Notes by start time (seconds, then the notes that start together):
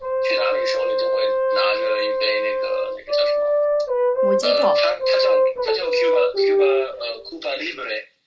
0.00 C5
3.07 D5
3.87 B4
4.15 C5
4.42 D5
5.00 C5
5.56 B4
5.66 A4
5.80 B4
6.34 G4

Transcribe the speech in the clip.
去哪里手里就会拿着一杯那个那个叫什么？摩吉托，它它叫它叫 Cuba Cuba 呃 Cuba Libre